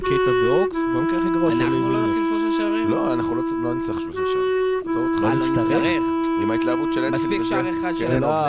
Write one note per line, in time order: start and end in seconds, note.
0.01 0.70 F#4
0.71 4.13 E4
4.13 4.82 F#4
4.83 8.26 E4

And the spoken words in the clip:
קייטה ואוקס, ובמקרה הכי גרוע עם אנחנו לא. נשים שלושה שערים? לא, אנחנו לא לא נצטרך שלושה שערים. עזוב אותך. אה, לא נצטרך? עם ההתלהבות של אנפילד וזה. מספיק שער אחד כן. של לא.